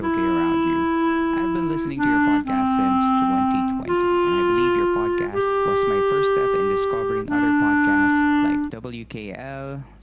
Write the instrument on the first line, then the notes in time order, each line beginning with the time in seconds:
clarinet
0.01 E4
1.95 D4
2.43 C4
3.85 F4
5.32 G4
7.26 D4